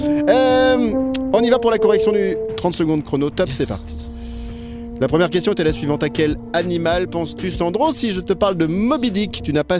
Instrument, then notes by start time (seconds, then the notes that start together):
tuba
0.00 D4
0.91 C4
1.34 A#3
1.76 A3
2.62 A#3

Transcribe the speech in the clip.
Euh, on y va pour la correction du 30 secondes chrono. Top, Yes. c'est parti. La première question était la suivante. À quel animal penses-tu, Sandro Si je te parle de Moby Dick, tu n'as pas